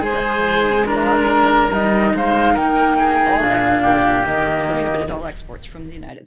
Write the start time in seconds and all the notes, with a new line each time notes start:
0.00 G#3 G#4 C5 G#5
0.85 D4 A#4 A#5
1.71 G3 D#4 D#5
2.14 G#3 C5 F5
2.53 A#3 A#4 G5
2.98 G#4
3.39 A#2 D4 F5
3.82 G4
4.23 D#3 A#3 D#5